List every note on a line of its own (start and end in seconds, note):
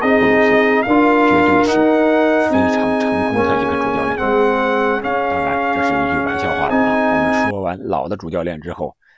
0.00 0.85 C4
0.00 0.85 D#4
0.00 0.83 G#4
0.00 0.82 D#5
0.82 1.68 D4
0.82 2.49 A#4
0.82 1.65 F5
0.89 1.66 F4
1.66 3.33 D#4
1.66 2.49 D#4
1.66 2.50 F#5
2.49 3.32 C4
2.49 7.49 G#4
2.49 4.17 G#5
3.32 4.16 A#3
3.32 4.17 C#4
4.17 5.03 G#3
4.17 5.01 C4
4.17 5.01 F#5
5.01 6.67 C#4
5.01 6.69 C#4
5.01 6.26 F5
6.26 6.68 F#5
6.69 7.51 C4
6.69 7.51 D#4
6.69 7.51 G#5